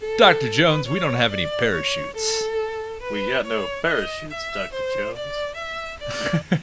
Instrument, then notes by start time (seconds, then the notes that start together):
violin
0.01 A4
0.65 B4
0.85 C#5
1.28 D5
1.71 C#5
2.13 A4
2.99 B4
3.43 C#5
3.84 D#5
4.30 E5
4.71 C5
5.15 D5
5.54 E5
6.00 D5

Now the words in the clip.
Dr. Jones, we don't have any parachutes. We got no parachutes, Doctor Jones.